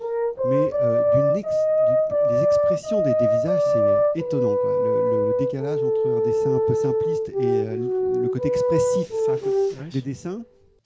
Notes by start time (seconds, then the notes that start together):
0.00 A#4
0.37 C5
0.71 D5
1.43 D#5
2.10 D5
2.83 D#5
3.46 D5
4.18 B4
5.58 A4
7.31 G4
7.67 F#4
8.37 B4
9.10 A4
9.41 G4